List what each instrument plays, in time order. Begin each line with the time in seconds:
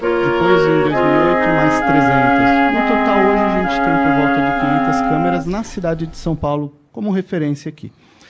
0.00 bassoon A#3, clarinet F4, oboe A#4, flute C#5
0.44 clarinet F#4
0.90 bassoon C4, clarinet F4, oboe G#4, flute D#5
1.36 clarinet D#4
1.81 clarinet C#4, bassoon C#4, flute F5
2.73 bassoon G#3, clarinet C4, flute D#5
3.62 bassoon C#3, clarinet C#4, flute F5
4.55 clarinet C4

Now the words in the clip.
Depois, em 2008, mais 300. No total, hoje, a gente tem por volta de 500 câmeras na cidade de São Paulo, como referência aqui.